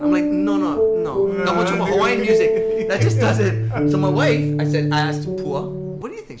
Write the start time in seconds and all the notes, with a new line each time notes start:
0.00 D4
0.75 A3
1.13 G3
1.50 F3
1.88 G3
2.24 A3
2.97 A2
3.75 D3
5.25 F#3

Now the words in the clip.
I'm like, no, no, no. Double trouble Hawaiian music. That just doesn't. So my wife, I said, I asked Pua, what do you think?